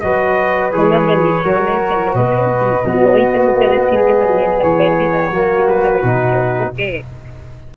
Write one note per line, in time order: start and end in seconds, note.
0.00 0.72 F#3
0.00 0.71 F#4
0.00 1.44 B4
0.00 0.71 D#5
0.71 1.43 E3
0.71 1.42 G#4
0.71 2.15 C#5
1.43 2.13 F#3
1.43 2.84 F#4
1.43 2.14 A#4
2.13 2.84 B2
2.13 2.85 B4
2.13 4.62 D#5
2.85 3.54 B3
2.85 5.32 B3
2.85 3.91 F#4
3.54 3.89 A#3
3.91 4.25 G#3
3.91 5.31 G#4
4.25 4.60 F#3
4.62 5.30 E3
4.62 5.68 C#5
5.30 6.01 F#3
5.30 6.03 A#3
5.30 6.72 F#4
5.68 6.74 B4
6.03 6.73 B2
6.03 6.74 D#4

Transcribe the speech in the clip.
unas bendiciones enormes y, hoy tengo que decir que también la pérdida ha sido una bendición porque,